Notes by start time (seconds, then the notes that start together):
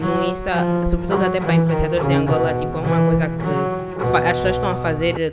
0.01 F#3
0.55 F3
1.15 F#3
1.45 E3
1.70 D#3
2.03 C#3
2.28 B2
2.84 E3
3.44 F#3
4.02 B2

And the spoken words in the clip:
no Insta, sobretudo até para influenciadores em Angola, tipo, é uma coisa que as pessoas estão a fazer